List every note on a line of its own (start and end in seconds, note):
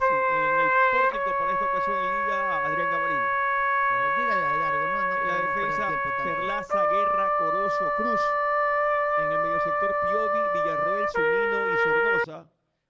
0.00 1.11 C5
1.12 6.67 C#5
6.70 11.14 D5
11.14 12.24 A#4